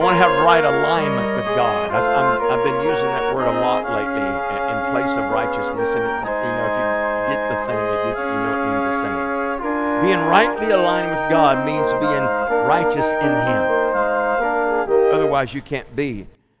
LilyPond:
<<
  \new Staff \with { instrumentName = "clarinet" } { \time 4/4 \tempo 4 = 125 cis''4 f''4 dis''2 | f''4 cis''2 dis''4 | f''1 | g''4 gis''2. |
dis''4 f''2. | gis''2 g''2~ | g''4 f''2 g''4~ | g''4 f''2 dis''4 | }
  \new Staff \with { instrumentName = "flute" } { \time 4/4 ais'8 c''8 cis''2. | c''4 ais'2 gis'4~ | gis'1 | ais'4 c''2.~ |
c''4 cis''2. | ais'1 | c''2 ais'2 | c''2 ais'8 gis'8 g'4 | }
  \new Staff \with { instrumentName = "trombone" } { \time 4/4 f'4 ais'2 gis'4 | f'2 fis'4 dis'4 | cis'1~ | cis'4 dis'2. |
gis'1 | f'2 dis'2~ | dis'2 d'4 dis'4~ | dis'2 d'4 ais4 | }
  \new Staff \with { instrumentName = "bassoon" } { \time 4/4 ais2 g4 gis4 | a4 ais2 c'4 | cis'4 cis4 cis'4 b4 | ais4 gis2.~ |
gis4 cis'2. | d'2 dis'4. d'8 | c'8 ais8 gis4 ais4 dis'8 d'8 | c'8 ais8 gis4 ais4 dis4 | }
>>